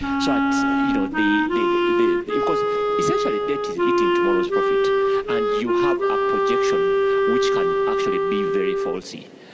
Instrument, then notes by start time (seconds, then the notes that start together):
clarinet
0.01 C#4
1.11 D#4
1.48 F4
2.26 G#4
3.76 F4
4.48 G4
5.24 G#4
5.64 F4
5.98 G4